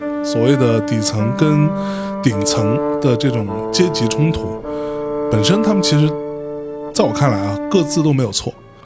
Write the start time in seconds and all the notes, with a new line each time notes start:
0.00 D4
1.17 G3
2.28 D3
3.44 A2
4.62 D3
6.94 D4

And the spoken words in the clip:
所谓的底层跟顶层的这种阶级冲突，本身他们其实在我看来啊，各自都没有错。